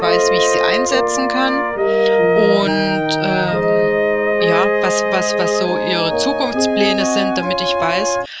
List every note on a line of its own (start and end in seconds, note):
0.00 0.88 A3
0.00 1.75 F4
0.00 0.89 C5
0.00 0.87 D#5
0.89 1.75 A#3
0.89 3.50 A#4
0.89 1.77 D5
1.75 2.18 G3
1.75 2.61 A#3
1.75 2.64 D#5
2.18 2.61 F3
2.61 3.48 D#3
2.61 4.35 D#4
2.61 3.47 G5
3.47 6.10 G#3
3.47 6.08 C5
3.47 5.64 D#5
4.38 5.67 G#4
5.64 6.53 D#4
5.64 8.25 G#5
6.08 6.53 A#3
6.08 6.51 C#5
6.51 7.40 C4
6.51 6.97 G#4
6.51 7.38 D#5
6.97 7.41 F#4
7.39 8.26 C#4
7.39 8.26 F4
7.39 8.26 C#5